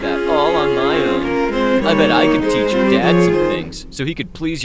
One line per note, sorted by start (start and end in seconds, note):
0.00 0.90 C#4
0.00 1.52 C#4
0.00 1.80 F4
0.00 1.21 G#4
0.91 1.21 C4
1.22 1.48 A#3
1.22 1.52 A#4
1.48 1.78 G#3
1.48 1.81 C4
1.48 1.81 C5
1.80 2.10 G3
1.80 2.41 A#3
1.80 2.70 D#4
1.80 2.41 C#5
2.10 2.40 D#3
2.41 2.71 G#3
2.41 2.70 G#3
2.41 3.01 C5
2.70 3.00 G3
2.70 3.00 C4
2.70 2.85 F4
2.85 3.00 G4
3.00 3.30 F3
3.00 3.60 F4
3.00 3.61 G#4
3.00 3.31 C#5
3.30 3.60 D#3
3.30 3.62 C5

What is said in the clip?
that all on my own. I bet I could teach your dad some things so he could please